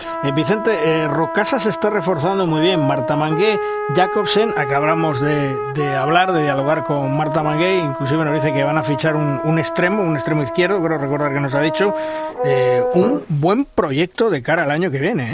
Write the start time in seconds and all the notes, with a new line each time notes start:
0.00 E4
2.48 D#4
3.29 G#4
5.77 F#4
6.59 E4
6.99 D#4
7.42 E4
8.25 D#4
9.04 E4
11.51 D#4
12.36 B3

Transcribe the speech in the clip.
Eh, Vicente, eh, Rocasa se está reforzando muy bien. Marta Mangué, Jacobsen, acabamos de, hablar, de dialogar con Marta Mangué, inclusive nos dice que van a fichar un, extremo, un extremo izquierdo, creo recordar que nos ha dicho, eh, un buen proyecto de cara al año que viene.